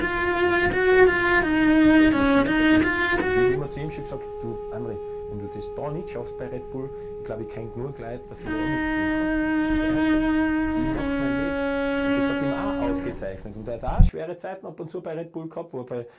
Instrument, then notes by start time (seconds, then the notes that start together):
cello
0.00 F4
0.72 F#4
1.07 F4
1.42 D#4
2.12 C#4
2.46 D#4
2.83 F4
3.20 F#4
3.56 G#4
8.46 D#4
10.97 C#4